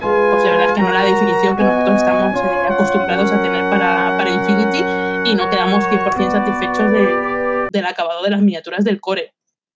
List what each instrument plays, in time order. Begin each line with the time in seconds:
0.00 tuba G#3, trombone F4, horn B4, trumpet G#5
0.76 tuba F#3, trombone F#4, horn A#4, trumpet A#5
1.57 tuba B3, horn D#5, trumpet G#5
2.31 tuba C#4, trombone F4, horn C#5
2.69 trumpet F#5
3.07 tuba F#3, trombone C#4, horn A#4
5.38 trombone F#4, trumpet C#5
6.15 tuba B3, horn B4, trumpet D5
6.93 trombone G4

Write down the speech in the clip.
pues de verdad que no la definición que nosotros estamos acostumbrados a tener para, para, Infinity y no quedamos 100% satisfechos del, del acabado de las miniaturas del core.